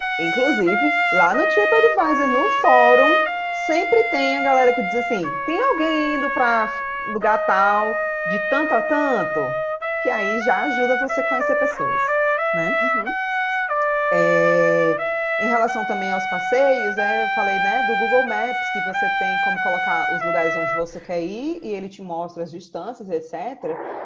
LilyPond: \new Staff \with { instrumentName = "trumpet" } { \time 4/4 \tempo 4 = 92 fis''4 f''4 dis''4 cis''4 | dis''4 f''2. | cis''2. dis''4~ | dis''2. e''4 |
fis''4 e''8 d''8 cis''8 d''8 e''4 | fis''4 d''2 e''4 | fis''2 g''2 | fis''4 g''4 fis''4 e''4 | }